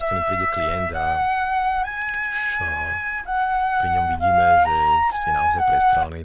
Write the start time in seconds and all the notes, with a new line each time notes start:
0.00 E5
0.93 F#5
1.84 G#5
3.25 F#5
4.19 F5
4.64 A#5
5.11 G#5
5.58 F#5